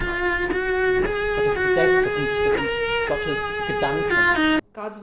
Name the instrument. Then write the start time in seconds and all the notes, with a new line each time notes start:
cello
0.00 F4
0.52 F#4
1.05 G#4
1.56 F#4
2.03 G#4
2.58 A#4
3.07 G#4
4.10 F4
4.35 D#4